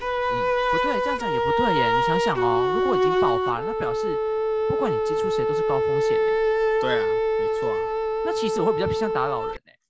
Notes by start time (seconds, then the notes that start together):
0.00 B4
1.19 A#4
2.35 F#4
3.55 A4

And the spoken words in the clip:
嗯，不对，这样讲也不对耶。你想想哦，如果已经爆发了，那表示不管你接触谁都是高风险呢。对啊，没错啊。那其实我会比较偏向打老人呢。